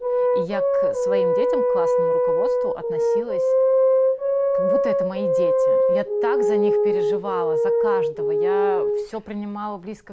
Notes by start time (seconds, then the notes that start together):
0.00 B4
0.49 C#5
0.93 B4
2.80 A#4
3.27 C5
4.18 C#5
5.13 C5
6.05 G#4
7.24 A#4
8.15 G#4